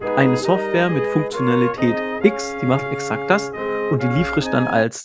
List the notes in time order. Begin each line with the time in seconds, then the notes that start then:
0.00 G#3 B3 D#4 G#4
0.40 G3 D#4 A#4 D#5
0.87 G#3 G#4 B4
1.31 A#3 F4 A#4 C#5
1.75 C4 D#4 G#4 D#5
2.20 C#4 F5
2.65 C#3
3.52 G#3 C4 D#5
3.97 C#4 F5
4.39 C4 D#4 G#5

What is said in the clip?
eine Software mit Funktionalität X, die macht exakt das und die liefere ich dann als